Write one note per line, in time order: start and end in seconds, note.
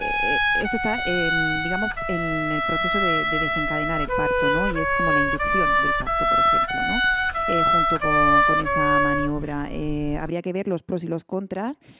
0.00 0.64 G#5
0.64 1.94 F#5
1.96 4.08 E5
4.08 4.73 B4
4.74 5.38 C#5
5.38 6.03 D5
6.05 6.67 E5
6.67 7.33 F#5
7.34 7.99 E5
8.00 8.64 D5
8.64 9.29 C#5